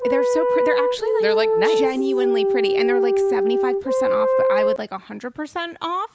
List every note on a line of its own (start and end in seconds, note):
0.00 0.95 B4
0.99 1.94 A4
1.95 3.84 G4
3.84 4.76 C5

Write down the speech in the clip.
They're so pretty. They're actually like They're, like, nice. genuinely pretty, and they're like seventy five percent off. But I would like hundred percent off.